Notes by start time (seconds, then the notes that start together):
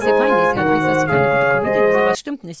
0.00 G#3 D#4 C5 G#5
0.29 F4
0.55 D#3 F#4 A#4 F#5
0.81 C5
1.07 C#3 G#4 C#5 F5
1.63 G#3 C5 D#5
1.93 F#4